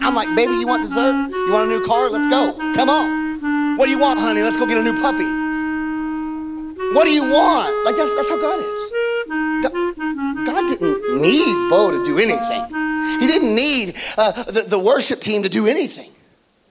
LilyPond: \new Staff \with { instrumentName = "clarinet" } { \time 4/4 \tempo 4 = 142 cis'8 dis'8 f'8 dis'8 cis'4 fis'4~ | fis'8 gis'8 d'4 dis'2 | d'4 dis'2.~ | dis'1 |
fis'4 dis'4 gis'2~ | gis'4 ais'4 dis'4 f'8 dis'8 | cis'8 dis'8 f'8 g'8 gis'8 fis'8 f'4~ | f'4 ais4 dis'2 | }